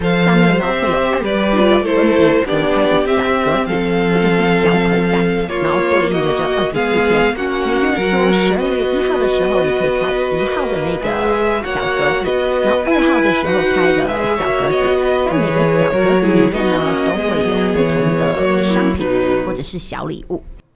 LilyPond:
<<
  \new Staff \with { instrumentName = "violin" } { \time 4/4 \tempo 4 = 98 f''4 e''4 d''4 c''4 | d''4 e''4 f''2~ | f''4 cis''4 dis''4 f''4 | fis''2 dis''2~ |
dis''2 e''4 fis''4 | dis''4 gis''4 fis''4 e''4 | dis''4 cis''2 dis''4~ | dis''4 cis''2 b'4 | }
  \new Staff \with { instrumentName = "violin" } { \time 4/4 c''2 b'4 a'4 | g'2 a'2~ | a'4 f'4 fis'4 gis'4 | fis'4 ais'4 b'2~ |
b'2. cis''4 | b'2.~ b'8 cis''8~ | cis''8 b'4. ais'8 gis'8 fis'4 | gis'2 fis'8 e'8 dis'4 | }
  \new Staff \with { instrumentName = "viola" } { \time 4/4 a'4 g'4. f'8 e'4 | d'4 c'2.~ | c'4 ais2 b4 | cis'4 fis'2.~ |
fis'2 gis'4 fis'4~ | fis'4 e'4 fis'4 gis'8 fis'8~ | fis'4 gis'4 fis'8 e'8 dis'8 cis'8 | b2 ais4 fis4 | }
  \new Staff \with { instrumentName = "cello" } { \time 4/4 f4 c'4 g4 a4 | b4 c'4 f2~ | f4 ais2 gis4 | ais4 fis4 b2~ |
b4 ais4 gis4 ais4 | b4 e'4 dis'4 gis8 ais8 | b4 e4 fis4 b8 ais8 | gis8 fis8 e4 fis4 b,4 | }
>>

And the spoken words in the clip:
上面呢会有二十四个分别隔开的小格子或者是小口袋。然后对应着这二十四天，也就是说，十二月一号的时候，你可以开一号的那个小格子，然后二号的时候开的小格子，在每个小格子里面呢，都会有不同的商品或者是小礼物。